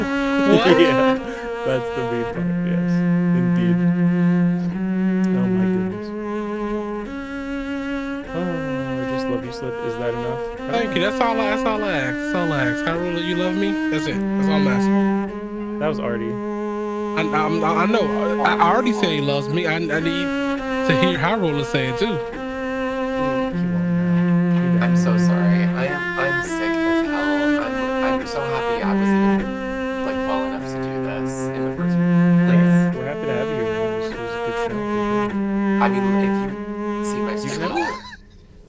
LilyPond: \new Staff \with { instrumentName = "cello" } { \time 4/4 \tempo 4 = 51 cis'8 c'8 ais4 f2 | fis4 gis4 cis'4 c'4 | ais4 c'4 d'4 dis'4 | g4 gis2.~ |
gis4 cis'8 c'8 ais4 c'4 | f2 f'8 e'8 d'8 c'8 | ais8 g8 c'4 c4 f4 | a4 ais8 gis8 g4 gis4 | }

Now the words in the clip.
What? yeah, that's the mean part. Yes, indeed. Oh my goodness. Oh, I just love you, Slip. Is that enough? Thank know. you. That's all I that's all I ask. That's all I ask. How really you love me? That's it. That's all I'm asking. That was Artie. I, I'm, I know. I, I already say he loves me. I, I need to hear High Roller say it too. He he won't now. He I'm so won't. sorry. I am I'm sick as hell. I'm I'm so happy I was even like well enough to do this in the first place. Yeah, place. we're happy to have you here, man. It was, it was a good show for sure. I mean, if you seen my stream never- all-